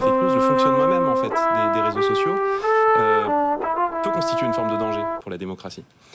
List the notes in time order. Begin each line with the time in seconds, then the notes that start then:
0.00 C4
1.32 E4
1.95 G4
2.62 A4
3.25 D4
3.62 E4
3.75 F4
3.91 E4